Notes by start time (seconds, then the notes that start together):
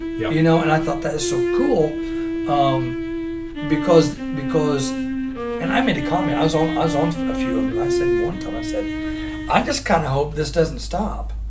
0.00 E4
1.19 F4
1.78 E4
3.55 D4
4.17 C4
5.36 A#3
5.61 C4
5.95 D4
6.53 D#4
6.84 D4
7.14 C4
7.71 F4
8.32 D#4